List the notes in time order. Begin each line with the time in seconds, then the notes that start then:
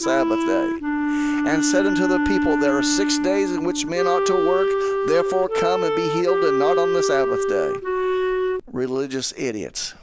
0.00 E4
0.79 D4
3.94 G4
5.47 A4
6.24 G4
7.81 F#4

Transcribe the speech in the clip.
Sabbath day and said unto the people, There are six days in which men ought to work, therefore come and be healed, and not on the Sabbath day. Religious idiots.